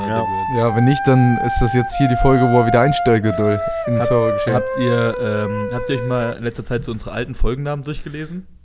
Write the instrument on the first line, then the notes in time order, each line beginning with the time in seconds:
flute
0.00 A5
0.66 G5
1.90 F5
3.21 E5
3.83 D5
4.47 C5
5.10 B4